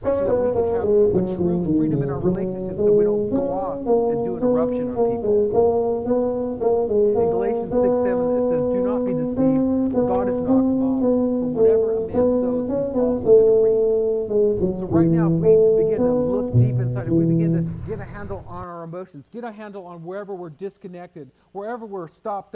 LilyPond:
\new Staff \with { instrumentName = "tuba" } { \time 4/4 \tempo 4 = 109 cis'8 b8 ais8 gis8 fis8 f8 dis8 cis8 | fis4 gis4 cis'4 ais4 | b4 ais8 gis8 ais4 b4 | ais8 gis8 ais4 b2~ |
b4 c'4 b4 c'4 | b4 a4 b4 cis'8 b8 | a2 gis8 fis8 e4 | a4 b4 b,4 e4 | }